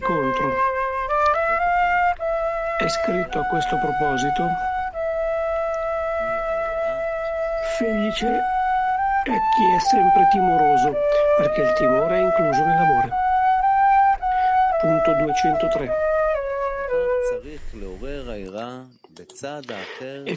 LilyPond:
\new Staff \with { instrumentName = "flute" } { \time 4/4 \tempo 4 = 110 c''2 d''8 e''8 f''4 | e''2 fis''2~ | fis''4 e''2.~ | e''2. fis''4~ |
fis''8 g''8 a''4 g''4 fis''4 | d''4 dis''4 e''4 g''4 | fis''4 g''4 fis''4 e''4 | fis''8 e''8 dis''4 cis''4 b'4 | }